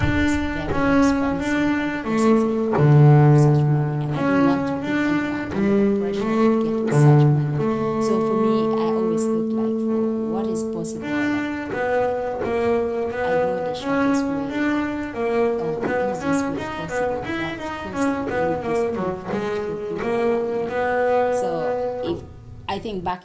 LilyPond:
\new Staff \with { instrumentName = "double bass" } { \time 4/4 \tempo 4 = 87 d'4 cis'4 d'4 a4 | d2 cis'4 d'4 | g4 a4 d4 a4~ | a1 |
d'4 b4 ais4 b4 | cis'4 d'4 ais4 b8 cis'8 | dis'8 b8 e'8 dis'8 cis'8 b8 ais8 fis8 | gis4 ais4 b2 | }